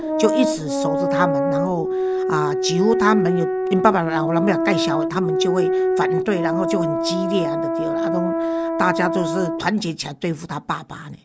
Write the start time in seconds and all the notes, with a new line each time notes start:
0.00 D#4
0.58 C#4
1.74 F#4
4.01 E4
5.13 F#4
6.25 E4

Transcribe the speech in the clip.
就一直守着他们，然后啊，几乎他们有因爸爸然后人要介绍，他们就会反对，然后就很激烈啊的对了，啊，都大家都是团结起来对付他爸爸呢。